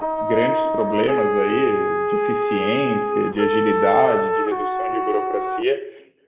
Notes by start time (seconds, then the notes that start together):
0.00 D#4
1.07 G#4
3.37 A4
4.50 F#4